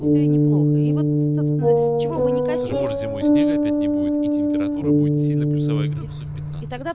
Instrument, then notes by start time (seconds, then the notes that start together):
tuba
0.00 D3
1.61 A#3
2.15 B3
2.70 C#4
3.20 D4
4.81 D3